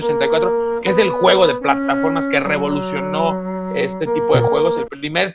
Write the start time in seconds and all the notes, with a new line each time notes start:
0.00 A#3
0.84 B3
1.60 C#4
2.43 F#3
4.05 A#3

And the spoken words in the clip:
64, que es el juego de plataformas que revolucionó este tipo de juegos, el primer